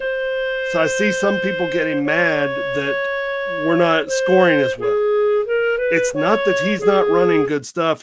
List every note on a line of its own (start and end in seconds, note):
0.00 2.02 C5
2.05 4.07 C#5
4.07 4.75 C5
4.78 5.45 G#4
5.45 5.77 A#4
5.77 6.11 B4
6.14 6.79 C#5
6.79 7.48 G#4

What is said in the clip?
So I see some people getting mad that we're not scoring as well. it's not that he's not running good stuff.